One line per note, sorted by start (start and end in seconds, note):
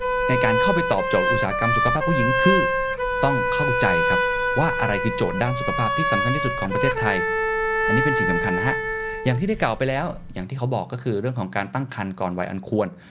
0.00 0.97 B4
0.97 1.46 C5
1.49 1.99 D5
1.99 2.97 C5
2.97 5.44 B4
5.44 6.68 C#5
6.70 6.94 B4
6.94 9.42 A4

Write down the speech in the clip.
ในการเข้าไปตอบโจทย์อุตสาหกรรมสุขภาพผู้หญิงคือต้องเข้าใจครับว่าอะไรคือโจทย์ด้านสุขภาพที่สำคัญที่สุดของประเทศไทยอันนี้เป็นสิ่งสำคัญนะฮะอย่างที่ได้กล่าวไปแล้ว อย่างที่เขาบอกก็คือเรื่องของการตั้งครรภ์ก่อนวัยอันควร